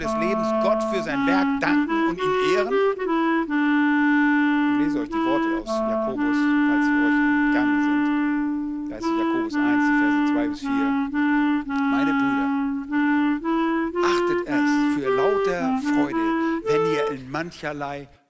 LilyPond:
\new Staff \with { instrumentName = "clarinet" } { \time 4/4 \tempo 4 = 112 a2 cis'4 d'8 e'8 | fis'4 g'8 fis'16 e'8. d'4.~ | d'4. e'4 a4 d'8~ | d'1~ |
d'8. e'4 d'2 cis'16~ | cis'8. d'4 cis'2~ cis'16 | d'4 e'4 f'4 d'4 | g'4 c'8 d'8 e'4 a'4 | }